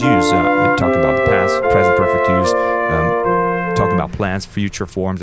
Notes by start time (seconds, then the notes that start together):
0.00 D4 F4 A4 F5
0.40 B4
0.78 C4 G4 C5 E5
1.23 A#3
1.61 A3 F4 F5
2.00 E5
2.43 A#3 D5
2.85 A#4
3.24 F3 C5
3.64 A4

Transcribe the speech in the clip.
use, uh, talking about the past, present perfect use, um, talking about plans, future forms,